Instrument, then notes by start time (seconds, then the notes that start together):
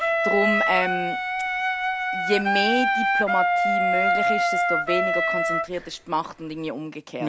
trumpet
0.00 E5
0.80 F#5
2.44 G5
3.27 F5
4.86 E5